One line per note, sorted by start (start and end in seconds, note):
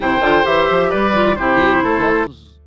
0.00 0.20 C3
0.00 0.21 E4
0.00 0.89 C5
0.00 0.45 G5
0.20 0.43 D3
0.20 0.43 F4
0.43 0.69 E3
0.43 1.12 G4
0.43 0.91 E5
0.70 0.93 F3
0.89 1.38 G3
0.89 1.35 B4
0.89 1.35 D5
1.13 1.36 F4
1.35 1.83 C3
1.35 2.27 E4
1.35 1.83 G4
1.35 2.27 C5
1.83 2.27 A3
1.83 2.27 A4